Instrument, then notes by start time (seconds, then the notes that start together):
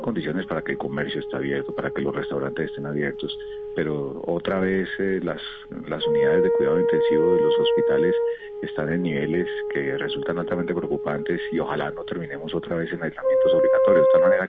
horn
0.00 G#4
6.01 A#4
8.39 G#4
13.22 C5